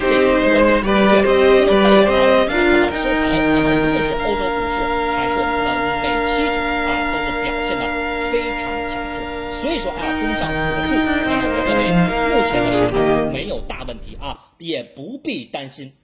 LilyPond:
<<
  \new Staff \with { instrumentName = "violin" } { \time 4/4 \tempo 4 = 144 c''2 d''4 dis''4 | d''4 dis''4 f''4 g''4~ | g''2 f''2~ | f''1~ |
f''1~ | f''1 | g''1 | f''2. dis''4 | }
  \new Staff \with { instrumentName = "violin" } { \time 4/4 g'4 c''4 b'4 c''4 | b'4 c''4 ais'2~ | ais'1~ | ais'1~ |
ais'1~ | ais'1~ | ais'2. c''4~ | c''4 ais'4. gis'8 g'4 | }
  \new Staff \with { instrumentName = "viola" } { \time 4/4 dis'2 g'2~ | g'2 f'4 dis'4~ | dis'2 d'2~ | d'1~ |
d'1~ | d'1 | dis'1~ | dis'2 d'4 ais4 | }
  \new Staff \with { instrumentName = "cello" } { \time 4/4 c'4 gis4 g4 c'4 | g4 c'4 d'4 dis'4 | dis2 ais2~ | ais1~ |
ais1~ | ais1 | dis'4 dis4 dis'8 d'8 c'8 ais8 | gis8 f8 ais4 ais,4 dis4 | }
>>